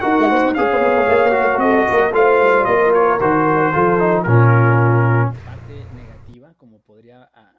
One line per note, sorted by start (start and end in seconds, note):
0.00 0.56 D#4
0.00 0.54 F#4
0.00 0.28 A#4
0.00 0.53 F#5
0.28 0.55 C5
0.54 0.80 C#4
0.54 1.31 G#4
0.54 1.62 C#5
0.54 1.59 F5
0.80 1.06 B3
1.08 1.57 A#3
1.31 2.10 F#4
1.57 1.84 C4
1.57 1.88 A4
1.57 2.12 D#5
1.88 2.11 A#3
1.88 2.14 A#4
2.11 2.64 A3
2.11 3.19 F4
2.11 2.67 C5
2.11 2.64 F5
2.64 3.20 A#3
2.64 3.73 A#4
2.64 2.91 D#5
2.93 3.20 C#5
3.20 3.73 D#3
3.20 3.72 F#4
3.20 4.23 C5
3.72 4.26 F3
3.72 3.99 F4
3.72 4.24 A4
3.99 4.25 D#4
4.23 5.32 A#2
4.23 5.34 C#4
4.23 5.30 F4
4.23 5.29 A#4